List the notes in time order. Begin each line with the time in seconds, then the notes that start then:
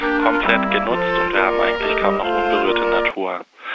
0.00 A#3 D4 G4 A#4
0.20 F4
0.44 G3 C4 E4
0.67 A#3
0.86 F3 F4 A4 C5
1.31 A#3 A#4 D5
1.78 A3 G4 D#5
2.00 G3
2.21 A3 F4 C5 F5
2.66 A#3 A#4 D5